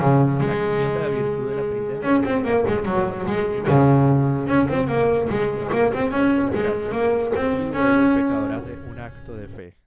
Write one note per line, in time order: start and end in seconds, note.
0.00 0.40 C#3
0.40 2.02 G#3
2.02 2.22 C#4
2.24 2.44 C4
2.44 2.64 A#3
2.67 2.85 G#3
2.85 3.26 F#3
3.26 3.67 G#3
3.67 4.47 C#3
4.47 4.68 C#4
4.68 4.87 C4
4.87 5.28 A#3
5.29 5.70 G#3
5.72 5.92 A#3
5.93 6.11 C4
6.11 6.52 C#4
6.54 6.91 G#3
6.91 7.32 A#3
7.35 7.73 C4
7.73 8.55 C#4